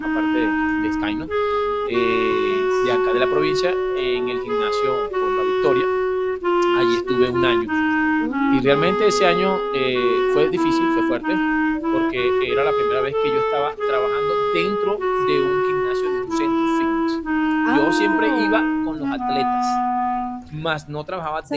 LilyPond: \new Staff \with { instrumentName = "clarinet" } { \time 4/4 \tempo 4 = 94 dis'2 gis'4 fis'4~ | fis'2. gis'4 | fis'2 f'4 fis'8 f'8 | dis'4 cis'8 gis'2 fis'8~ |
fis'8 e'4 dis'4 e'8 fis'8 gis'8~ | gis'8 a'4 gis'2 fis'8~ | fis'4. e'4. dis'4~ | dis'4.~ dis'16 cis'16 b2 | }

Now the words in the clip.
aparte de, de Sky, ¿no? Eh, de acá de la provincia, en el gimnasio por la Victoria. Allí estuve un año. Y realmente ese año eh, fue difícil, fue fuerte, porque era la primera vez que yo estaba trabajando dentro de un gimnasio, de un centro fitness. Yo Ah, siempre iba con los atletas, más no trabajaba sea,